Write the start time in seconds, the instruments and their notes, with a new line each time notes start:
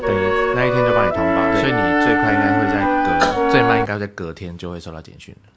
0.00 bassoon A#3, clarinet F#4, oboe C#5, flute C#5
0.58 bassoon B3, oboe B4, flute D5
1.10 bassoon C#4, clarinet E4, oboe A4, flute E5
1.64 bassoon D4, clarinet D4, flute F#5
2.22 bassoon C#4
2.78 bassoon B3, oboe B4, flute G5
3.30 bassoon A#3, clarinet C#4, oboe C#5, flute F#5